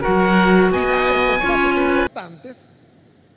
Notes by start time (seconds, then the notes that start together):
0.00 F#4 A#4 F#5
0.06 F#3
0.70 B3 D#5 G#5
1.39 C#4 F4 C#5
1.76 B4